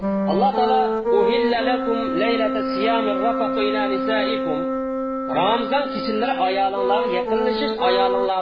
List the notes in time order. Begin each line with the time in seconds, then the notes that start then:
0.00 G3
0.51 A3
1.03 A#3
1.57 C4
6.73 B3
7.24 A3
7.76 B3